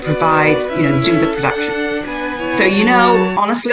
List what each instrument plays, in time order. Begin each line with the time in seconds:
0.00 cello B3, viola F#4, violin B4 D5
0.69 cello C#4, viola E4, violin E5
1.02 violin A4
1.35 viola D4, cello D4, violin F#5
2.05 cello B3, violin B4 G#5
2.38 viola E4, violin C#5
2.71 cello F#3, viola F#4, violin A5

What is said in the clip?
provide, you know, do the production. So you know, honestly,